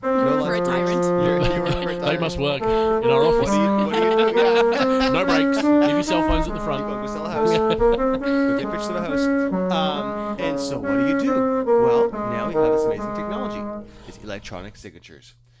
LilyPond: \new Staff \with { instrumentName = "bassoon" } { \time 4/4 \tempo 4 = 139 c'4 f2.~ | f2 a4 ais4 | g4 a4 ais4 c'4 | cis'4 d'4 dis'4 gis4~ |
gis4 a4 ais8 c'8 cis'4 | gis4 cis'4 fis4 gis4 | cis4 cis'4 c'4 ais4 | gis4 dis4 gis2 | }